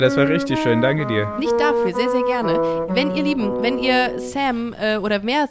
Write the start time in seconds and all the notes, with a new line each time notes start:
0.00 C#4
0.48 D#4
0.96 G#3
1.43 A#3
1.92 B3
2.40 E3
2.87 F#3
3.37 B2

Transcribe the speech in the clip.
das war richtig schön. Danke dir. nicht dafür, sehr, sehr gerne. Wenn ihr Lieben, wenn ihr Sam äh, oder mehr